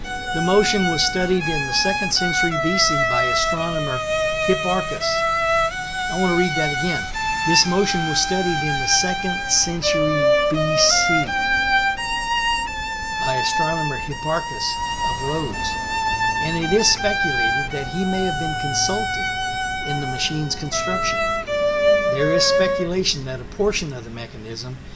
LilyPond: \new Staff \with { instrumentName = "violin" } { \time 4/4 \tempo 4 = 84 fis''2 gis''4 fis''8 e''8~ | e''4 dis''2 e''4 | fis''2 a''8. g''4~ g''16~ | g''4.~ g''16 d''4 dis''8 f''8 g''16~ |
g''8. ais''4 a''2 ais''16~ | ais''4.~ ais''16 a''4. g''16 a''16 g''16~ | g''8. fis''2.~ fis''16~ | fis''4 e''4 d''4 cis''4 | }